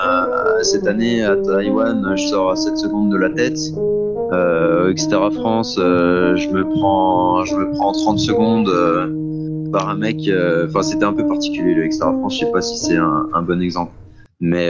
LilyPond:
\new Staff \with { instrumentName = "tuba" } { \time 4/4 \tempo 4 = 145 c'8 b8 a8 g8 fis4 g4 | c'4 d'4 dis'2 | dis4 gis4 ais4 dis4 | dis'4 b4 c'4 d'4 |
dis'2 d'4 dis'4 | ais4 dis2.~ | dis2 dis'4 d'4 | dis'4 c'4 ais4 dis'4 | }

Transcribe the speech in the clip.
cette année à Taïwan, je sors à 7 secondes de la tête. Euh, etc. France, je me prends, je me prends 30 secondes par un mec. Enfin, c'était un peu particulier le Extra France. Je sais pas si c'est un, bon exemple mais